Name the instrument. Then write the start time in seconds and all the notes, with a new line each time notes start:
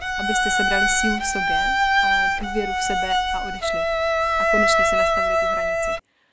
violin
0.00 F#5
1.19 G5
2.43 F#5
3.61 E5